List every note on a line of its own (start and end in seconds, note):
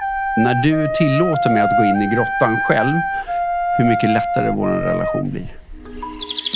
0.00 0.65 G5
0.68 1.33 D#5
1.33 1.93 F5
1.93 3.24 G5
3.26 4.56 F5
4.59 5.24 D#5